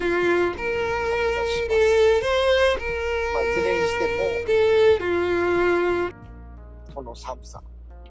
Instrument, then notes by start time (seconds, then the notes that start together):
violin
0.00 F4
0.57 A#4
1.68 A4
2.21 C5
2.79 A#4
4.46 A4
4.99 F4